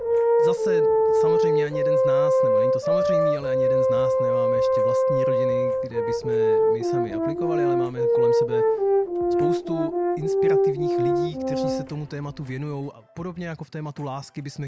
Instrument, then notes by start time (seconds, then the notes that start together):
horn
0.00 A#4
0.56 A4
1.71 C5
2.82 D5
3.41 C5
5.93 A#4
6.23 A4
6.80 F4
7.09 E4
7.33 F4
7.95 A#4
8.49 A4
8.77 G4
9.06 F4
9.65 E4
9.91 F4
10.20 G4
10.75 F4
11.32 C4